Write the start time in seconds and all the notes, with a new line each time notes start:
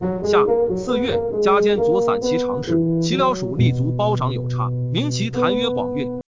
0.01 F#3
0.22 G#3
0.47 A#3
0.68 F#3
0.87 B3
1.11 A#3
1.32 G#3
1.77 A#3
2.21 B3
2.68 E3
3.10 F#3
3.57 B2
5.33 B3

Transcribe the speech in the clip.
下四月，加兼左散骑常侍，齐辽属立足褒赏有差，名其坛曰广运。